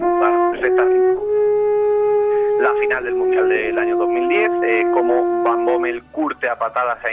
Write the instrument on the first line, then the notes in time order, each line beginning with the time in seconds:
horn
0.00 F4
0.60 F#4
1.17 G#4
3.00 F#4
3.62 F4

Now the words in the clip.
perfectamente la final del Mundial del año 2010, eh, cómo Van Bommel curte a patadas a